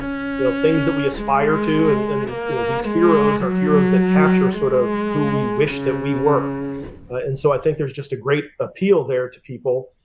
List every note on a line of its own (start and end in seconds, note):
0.00 1.13 C#4
1.17 2.27 G#3
2.27 2.84 A#3
2.84 3.40 G#3
3.40 4.53 F#3
4.53 5.66 G#3
5.69 6.82 C#3